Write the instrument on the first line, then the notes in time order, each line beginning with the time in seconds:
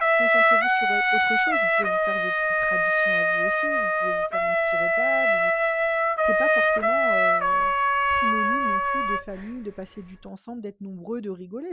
trumpet
0.00 E5
0.61 F#5
1.52 E5
1.84 D#5
4.31 E5
6.17 D#5
6.81 E5
7.40 C#5